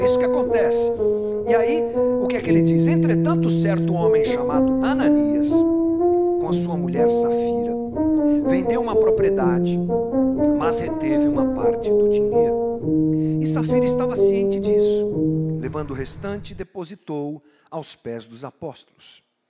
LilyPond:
\new Staff \with { instrumentName = "tuba" } { \time 4/4 \tempo 4 = 123 b4 ais4 gis4 ais4 | b4 e2.~ | e16 a8 b8 c'4 d'4 e'8.~ | e'16 f'4 f4 ais4.~ ais16~ |
ais16 dis'8 d'8 c'8 ais8 a8 g8 f8.~ | f16 ais8 c'8 d'8 ais8 dis'8 d'8 c'8 ais16~ | ais16 gis4 ais4 dis4.~ dis16 | b4 g4 gis4 dis4 | }